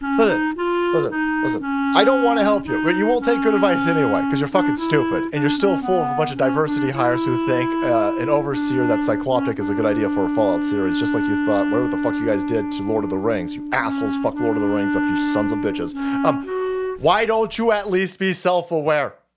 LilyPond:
\new Staff \with { instrumentName = "clarinet" } { \time 4/4 \tempo 4 = 113 cis'8 dis'8 f'4 dis'4 cis'4~ | cis'4 dis'4 cis'2~ | cis'8 d'8 e'4 d'8 cis'8 b4 | cis'8 d'8 e'2. |
d'4. cis'8 d'2~ | d'1~ | d'2 cis'4 d'4~ | d'2 cis'4 fis'4 | }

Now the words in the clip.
listen, listen, listen. I don't want to help you, but you won't take good advice anyway because you're fucking stupid and you're still full of a bunch of diversity hires who think uh, an overseer that's cycloptic is a good idea for a Fallout series, just like you thought whatever the fuck you guys did to Lord of the Rings. You assholes, fuck Lord of the Rings up, you sons of bitches. Um, why don't you at least be self-aware?